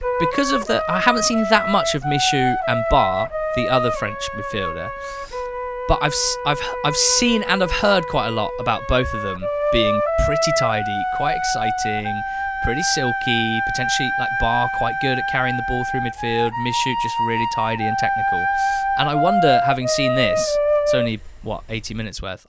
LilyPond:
\new Staff \with { instrumentName = "flute" } { \time 4/4 \tempo 4 = 91 b'8 cis''8 dis''4 e''4 fis''4 | e''4 dis''4 cis''2 | b'1~ | b'4~ b'16 cis''4 d''4 e''8.~ |
e''16 fis''2 g''4.~ g''16~ | g''1~ | g''8 gis''8 ais''2 g''4~ | g''4 f''4 dis''4 d''4 | }